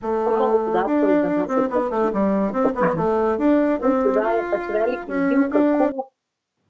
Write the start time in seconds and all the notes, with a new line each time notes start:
0.01 A3
0.85 D4
1.48 C4
1.70 B3
1.90 A3
2.13 G3
2.52 C4
2.74 B3
2.96 A3
3.37 D4
3.80 C4
4.22 F4
5.07 C#4
5.50 D4